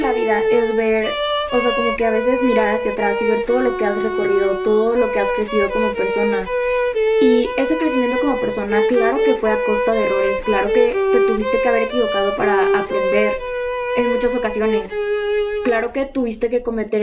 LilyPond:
\new Staff \with { instrumentName = "violin" } { \time 4/4 \tempo 4 = 121 a'2 d''4 cis''4 | b'2 ais'4 fis'4~ | fis'2 b'4 cis''8 b'8 | ais'4 b'4 a'4 b'4~ |
b'4. a'8 g'8 a'8 b'4 | c''4 b'8 a'8 g'4 c''4 | d''4 g'4 c''4 b'4~ | b'4. a'8 gis'2 | }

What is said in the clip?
la vida es ver, o sea, como que a veces mirar hacia atrás y ver todo lo que has recorrido, todo lo que has crecido como persona, y ese crecimiento como persona, claro que fue a costa de errores, claro que te tuviste que haber equivocado para aprender en muchas ocasiones. Claro que tuviste que cometer